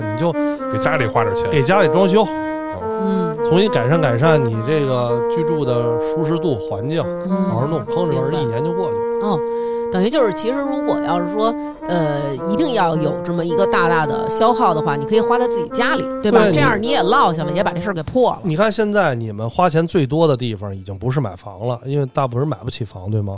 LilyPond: \new Staff \with { instrumentName = "bassoon" } { \time 4/4 \tempo 4 = 107 dis'8 d'8 c'4 ais4 dis4 | dis'4 a4 ais8 b8 c'8 ais8 | gis4 ais4 dis2~ | dis8 f8 g8 gis8 ais2~ |
ais2 dis'4 d'4~ | d'4 dis'4 e4 f4 | ais4 a2 ais4 | c'4 ais,4 dis4 f4 | }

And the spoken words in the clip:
你就给家里花点钱给家里装修，哦，嗯重新改善改善你这个居住的舒适度、环境，嗯，好好弄，吭哧明白玩一年就过去了。哦，等于就是，其实如果要是说，呃，一定要有这么一个大大的消耗的话，你可以花在自己家里，对吧？对这样你也落下了，也把这事儿给破了。你看现在你们花钱最多的地方已经不是买房了，因为大部分人买不起房，对吗？